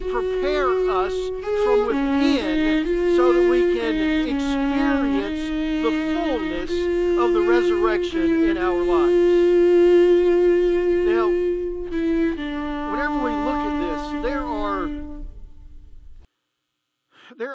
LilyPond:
\new Staff \with { instrumentName = "viola" } { \time 4/4 \tempo 4 = 126 fis'2. gis'4 | cis'4 dis'4 f'2 | dis'4 cis'2 dis'4~ | dis'2 f'2~ |
f'4 e'4 f'2~ | f'1~ | f'4 e'4 d'2~ | d'1 | }